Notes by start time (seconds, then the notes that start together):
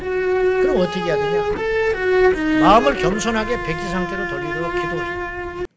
0.00 F#4
0.77 G#4
1.56 A4
1.93 F#4
2.33 D#4
2.74 G#4
2.91 F#4
3.12 F4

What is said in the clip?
그럼 어떻게 해야 되냐? 마음을 겸손하게 백지 상태로 돌리도록 기도해야 돼.